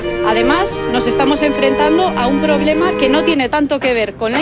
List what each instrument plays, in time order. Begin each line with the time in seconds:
0.00 cello A#3, viola F4, violin A#4 D5
0.70 cello D#3, viola G4, violin D#5
1.35 cello G#3, viola G#4, violin B4
2.02 cello G3, viola D#4, violin A#4
2.70 cello G#3, violin G#4 B4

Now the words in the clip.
Además, nos estamos enfrentando a un problema que no tiene tanto que ver con la